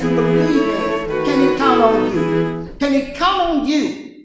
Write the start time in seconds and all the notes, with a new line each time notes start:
0.00 E3 B3 E4 G#4
0.51 A3 C#5
1.06 D#3 F#4 B4
1.36 F#3
1.59 B2 B3 E4 A4
1.87 D#4
2.12 E3 E4 G#4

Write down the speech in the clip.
and believe in, can he count on you? Can he count on you